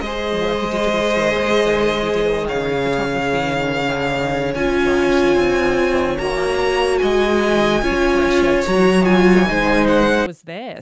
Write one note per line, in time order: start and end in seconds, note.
0.00 2.47 G#3
0.00 4.55 G#4
0.00 2.47 C5
0.00 2.47 D#5
2.47 4.54 C#3
2.47 6.99 C#5
2.47 4.54 F5
4.54 5.35 C#4
4.54 6.18 F4
4.54 6.18 G#5
5.35 6.17 C4
6.18 7.01 A#3
6.18 7.82 F#4
6.18 6.98 A#5
6.98 7.82 G#3
6.98 7.83 D#5
6.98 8.62 G#5
7.82 8.64 C#4
7.82 8.64 F4
7.82 9.48 C#5
8.66 9.49 F#3
8.66 9.04 F#4
8.66 9.04 A#5
9.04 9.45 F4
9.04 9.87 G#5
9.47 10.26 G#3
9.47 10.26 D#4
9.47 10.26 C5
9.87 10.26 F#5